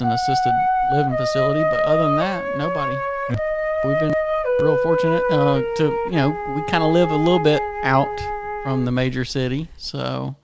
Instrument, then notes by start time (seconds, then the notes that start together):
flute
0.00 F#5
1.10 D#5
2.21 C#5
3.34 D#5
4.44 B4
5.54 A#4
6.12 G#4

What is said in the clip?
in assisted living facility, but other than that, nobody. We've been real fortunate uh, to you know we kind of live a little bit out from the major city, so